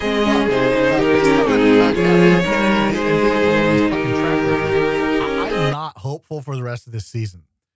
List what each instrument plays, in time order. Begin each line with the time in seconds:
0.00 cello G#3, viola C4, violin G#4 D#5
0.23 viola C#4
0.48 cello C3, viola D#4, violin C5
0.74 cello C#3
0.96 cello D#3, violin G4 A#4
1.22 viola C#4
1.44 cello G#2, viola C4, violin D#4 G#4
1.93 cello F3, viola F4, violin G#4 C#5
2.42 cello G3, viola D#4, violin A#4
2.93 cello G#3, violin G#4 C5
3.41 cello G#2
3.91 cello D#3, violin G4 A#4
4.99 cello D#4
5.24 cello C#4
5.48 cello C4, violin G#4 D#5